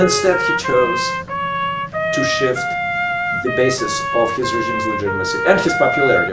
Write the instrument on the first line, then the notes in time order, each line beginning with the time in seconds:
trumpet
0.00 G#4
0.30 A#4
0.63 C5
1.27 C#5
1.92 D#5
2.54 F5
3.45 D#5
3.78 C#5
4.42 C5
5.05 A#4
5.67 F5